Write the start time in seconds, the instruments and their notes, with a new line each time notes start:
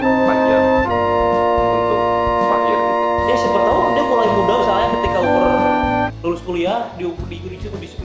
0.00 tuba C4, trombone D#4, horn C5, trumpet A5
0.84 tuba A#3, trombone F4, horn D5, trumpet A#5
5.20 tuba B3, trombone D4, trumpet G5